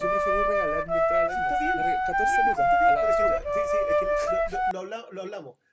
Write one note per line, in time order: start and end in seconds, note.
0.00 0.86 D5
0.87 1.28 E5
1.28 2.12 F#5
2.12 2.54 G5
2.56 2.96 F5
2.96 3.38 E5
3.44 4.26 D5
4.26 4.48 E5
4.52 4.71 F#5